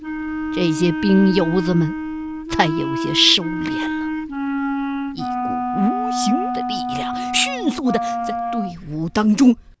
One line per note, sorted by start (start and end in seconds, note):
0.00 2.46 D#4
2.46 3.35 E4
3.37 4.27 D#4
4.27 5.15 C#4
5.15 7.83 B3
7.83 8.73 A#3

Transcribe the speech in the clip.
这些兵油子们才有些收敛了。一股无形的力量迅速的在队伍当中